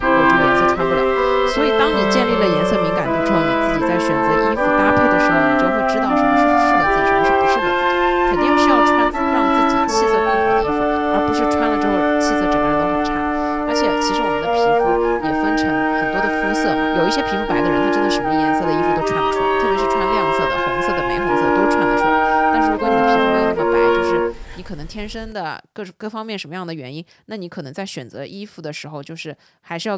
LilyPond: <<
  \new Staff \with { instrumentName = "flute" } { \time 4/4 \tempo 4 = 79 c''8 d''8 e''2 d''4 | e''4 c''4 d''4 e''4 | f''4 g''4 a''4 ais''4 | a''4. g''8 fis''2~ |
fis''2 ais''4 f''8 g''16 gis''16 | g''2. gis''4 | g''8 gis''8 ais''2 gis''4~ | gis''4 g''4 f''8 dis''8 cis''4 | }
  \new Staff \with { instrumentName = "oboe" } { \time 4/4 g'4 c''2. | b'4 a'4 g'2 | d''4. c''4. d''4 | e''4 cis''4 d''2~ |
d''1 | ais'1~ | ais'4 dis''8 cis''8 c''2 | ais'2 c''4 ais'4 | }
  \new Staff \with { instrumentName = "clarinet" } { \time 4/4 e'8 f'8 g'4 a'2 | e'2 d'4. c'8~ | c'8 b8 g'4 f'2 | e'4 a'2.~ |
a'2 ais'4. f'8 | dis'2. f'4 | dis'8 f'8 g'2 f'4~ | f'4 dis'4 c'4 f'4 | }
  \new Staff \with { instrumentName = "bassoon" } { \time 4/4 c4 c'8 b8 a8 g8 fis4 | gis4 a4 b4 c'4 | d'4 e'4 f'4 d'4 | cis'4 a4 d'2~ |
d'2. ais4 | dis'2. d'4 | dis'2 e'4 f'4 | d'4 dis'4 a4 ais4 | }
>>